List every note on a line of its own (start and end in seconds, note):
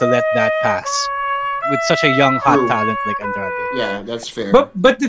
0.00 0.80 D#5
0.83 1.61 C#5
1.61 2.41 E5
2.41 3.21 C#5
3.21 4.01 B4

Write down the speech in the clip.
to let that pass with such a young hot True. talent like Andrade. Yeah, that's fair. But but the